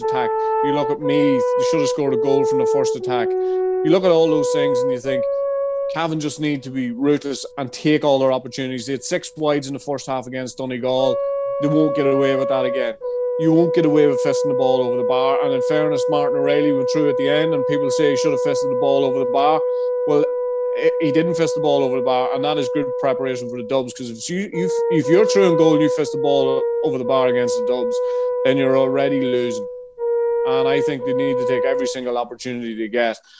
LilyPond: \new Staff \with { instrumentName = "horn" } { \time 4/4 \tempo 4 = 60 a'4 b'4 a'4 fis'4 | b'4 cis''4 b'2~ | b'2. cis''4~ | cis''4 b'2.~ |
b'1~ | b'1~ | b'8 ais'8 b'4 ais'4 b'4~ | b'2 ais'4 b'4 | }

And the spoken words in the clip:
attack. You look at me, they should have scored a goal from the first attack. You look at all those things and you think, Cavan just need to be ruthless and take all their opportunities. They had six wides in the first half against Donegal. They won't get away with that again. You won't get away with fisting the ball over the bar. And in fairness, Martin O'Reilly went through at the end, and people say he should have fisted the ball over the bar. Well, he didn't fist the ball over the bar, and that is good preparation for the Dubs. Because if you if you're through and goal and you fist the ball over the bar against the Dubs, then you're already losing. And I think they need to take every single opportunity to get.